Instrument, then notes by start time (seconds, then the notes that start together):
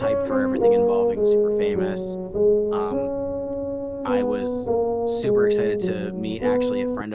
tuba
0.00 C#4
0.29 C4
0.60 A#3
1.15 G#3
1.74 F#3
2.34 G#3
2.91 C#4
4.07 B3
4.66 A#3
5.23 G#3
5.80 F#3
6.41 B3